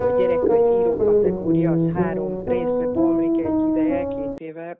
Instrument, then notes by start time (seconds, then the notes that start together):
tuba
0.00 B3
0.49 A#3
0.99 G#3
1.23 F#3
1.44 E3
1.96 F#3
2.46 B3
2.95 E4
3.44 D#4
3.88 C#4